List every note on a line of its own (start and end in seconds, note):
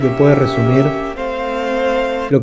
0.00 1.16 A#3
0.00 1.15 C#4
0.00 1.16 G4
0.00 1.15 E5
1.15 2.31 A3
1.15 2.30 C4
1.15 2.31 C5
1.15 2.31 F5